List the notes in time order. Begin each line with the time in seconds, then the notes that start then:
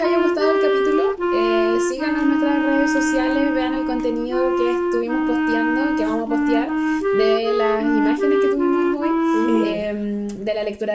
0.00 F4
0.37 G4
1.17 F4
1.96 D#4
4.28 F4
5.05 D#4
6.26 D4
6.64 D#4
7.00 G4
7.41 G#4
7.79 D4
8.17 G4
8.56 F4
8.98 E4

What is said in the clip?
haya gustado el capítulo. Eh, síganos en nuestras redes sociales, vean el contenido que estuvimos posteando, que vamos a postear, de las imágenes que tuvimos hoy, eh, de la lectura